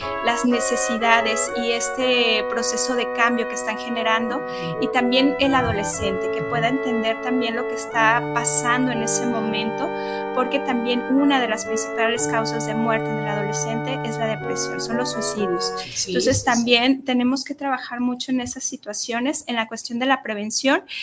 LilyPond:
<<
  \new Staff \with { instrumentName = "trumpet" } { \time 4/4 \tempo 4 = 121 cis''4 dis''4 e''4 fis''4 | dis''1~ | dis''2 e''4 g''4 | e''1 |
fis''2 g''2~ | g''2~ g''8 e''4.~ | e''8 fis''2.~ fis''8~ | fis''2 d''4 cis''4 | }
  \new Staff \with { instrumentName = "horn" } { \time 4/4 gis'8 ais'8 c''4 cis''2 | b'1~ | b'1~ | b'8 a'2.~ a'8~ |
a'2 ais'2~ | ais'2.~ ais'8 a'8~ | a'1~ | a'4 fis'4. gis'8 ais'4 | }
  \new Staff \with { instrumentName = "trombone" } { \time 4/4 e'4 fis'4 gis'4 fis'4~ | fis'1~ | fis'2 b4 e'8 d'8 | cis'1 |
d'1~ | d'2.~ d'8 cis'8~ | cis'8 d'2.~ d'8~ | d'4 cis'4 d'8 e'8 fis'4 | }
  \new Staff \with { instrumentName = "tuba" } { \time 4/4 cis'2~ cis'8 b8 ais4 | b1~ | b4. a8 g8 fis8 e4 | a1 |
d2 g2~ | g2.~ g8 a8~ | a8 d2.~ d8~ | d4 ais4 b4 fis4 | }
>>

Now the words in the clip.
las necesidades y este proceso de cambio que están generando, y también el adolescente, que pueda entender también lo que está pasando en ese momento, porque también una de las principales causas de muerte en el adolescente es la depresión, son los suicidios. Entonces también tenemos que trabajar mucho en esas situaciones, en la cuestión de la prevención